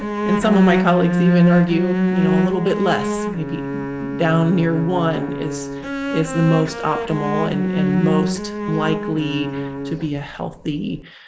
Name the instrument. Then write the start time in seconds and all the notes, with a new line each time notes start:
cello
0.00 G#3
0.44 F#3
0.85 F3
1.69 F#3
2.50 G#3
3.34 C#3
5.83 C#4
6.24 C4
6.68 A#3
7.08 G#3
7.52 F#3
8.36 G#3
9.16 C#3